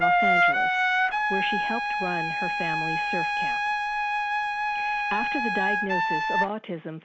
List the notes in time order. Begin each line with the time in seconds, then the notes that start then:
0.00 F5
0.53 F#5
1.11 G#5
5.89 A5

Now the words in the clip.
Los Angeles, where she helped run her family's surf camp. After the diagnosis of autism